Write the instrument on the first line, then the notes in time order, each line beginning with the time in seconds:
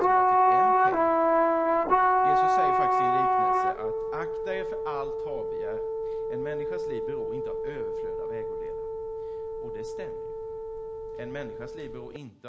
trombone
0.00 F#4
0.92 E4
1.89 F#4
3.74 A4